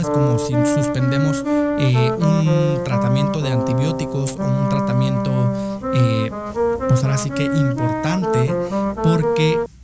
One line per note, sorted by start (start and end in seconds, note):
0.01 0.50 D3
0.51 0.97 D4
0.97 1.43 C#4
1.43 1.92 D4
1.93 2.17 A3
2.19 2.43 G3
2.44 2.89 F3
2.89 3.37 G3
3.40 4.37 C3
4.37 5.80 G3
5.80 6.28 C4
6.30 6.53 G#3
6.53 6.78 A#3
6.78 7.02 C4
7.02 7.27 G#3
7.27 7.75 C#4
7.75 8.20 D#4
8.20 8.45 A3
8.46 8.69 F3
8.69 8.93 G3
8.95 9.20 A3
9.20 9.66 A#3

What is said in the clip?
Es como si suspendemos eh, un tratamiento de antibióticos o un tratamiento, eh, pues ahora sí que importante, porque